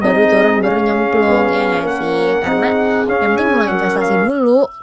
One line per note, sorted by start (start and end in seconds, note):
0.00 0.63 C4
0.00 0.62 D#4
0.00 1.86 G#4
0.00 0.61 D#5
0.62 2.45 C#4
0.62 1.24 C#4
0.62 1.85 F5
1.27 1.82 B3
1.82 2.43 A#3
1.82 2.47 A#4
1.82 3.08 F#5
2.45 3.06 C4
2.45 3.06 D#4
2.45 3.70 G#4
3.07 3.68 C#4
3.07 4.30 C#4
3.07 3.37 F5
3.37 3.67 G#5
3.67 4.29 F#3
3.67 4.30 A#4
3.67 3.97 F#5
4.00 4.30 F5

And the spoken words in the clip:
baru turun baru nyemplung ya gak sih? Karena yang penting mulai investasi dulu